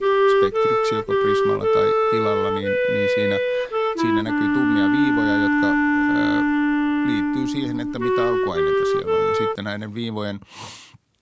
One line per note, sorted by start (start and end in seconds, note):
0.00 0.51 G4
0.51 1.04 A4
1.07 1.60 G4
1.60 2.62 A4
2.62 3.68 B4
3.70 3.95 A4
3.95 4.22 E4
4.25 7.97 D4
7.97 8.50 F#4
8.52 9.03 G4
9.03 9.56 A4